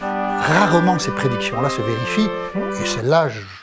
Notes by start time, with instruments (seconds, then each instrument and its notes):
0.00 bassoon G3, clarinet B3, oboe D4, flute G4
0.48 bassoon B3, clarinet D4, oboe G4, flute D5
0.99 bassoon G3, clarinet G4, oboe B4
1.50 bassoon C4, oboe C5, flute D#5
1.76 flute D5
2.00 bassoon F3, clarinet A4
2.52 bassoon G3, clarinet G4, oboe B4
2.78 clarinet F4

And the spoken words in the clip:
Rarement ces prédictions-là se vérifient, et celle-là, je